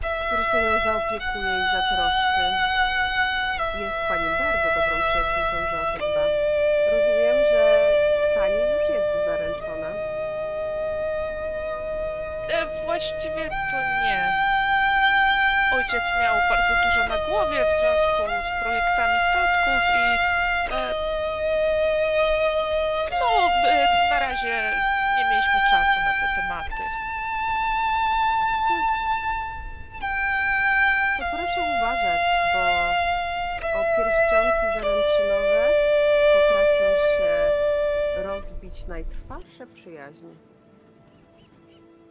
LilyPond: \new Staff \with { instrumentName = "violin" } { \time 4/4 \tempo 4 = 50 e''4 fis''2 e''4~ | e''4 d''2. | dis''2.~ dis''16 g''8.~ | g''4~ g''16 f''4 dis''4 f''8.~ |
f''4~ f''16 dis''2 f''8.~ | f''16 g''2 a''4.~ a''16~ | a''4 g''4 f''2 | e''4 d''2. | }